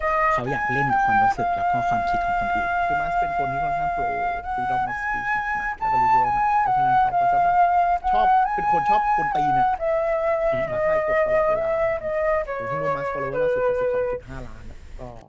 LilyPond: \new Staff \with { instrumentName = "flute" } { \time 4/4 \tempo 4 = 135 dis''4 gis''4 g''4 f''4~ | f''1~ | f''2 fis''4 gis''4~ | gis''4 a''4 gis''4 fis''4 |
f''2 fis''4 gis''4~ | gis''4 fis''4 e''2 | dis''2 e''4 dis''4 | cis''2 b'2 | }